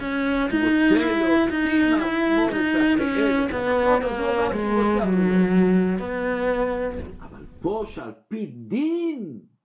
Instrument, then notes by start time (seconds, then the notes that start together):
cello
0.00 C#4
0.50 D#4
0.99 E4
1.50 D#4
1.99 E4
2.51 D#4
2.98 C#4
3.51 B3
4.01 A#3
4.51 G#3
5.02 F#3
5.98 B3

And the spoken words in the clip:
הוא רוצה להוציא מעצמו את הכאב, את המכות, אז הוא אומר שהוא רוצה, אבל הוא לא רוצה. אבל פה שעל פי דין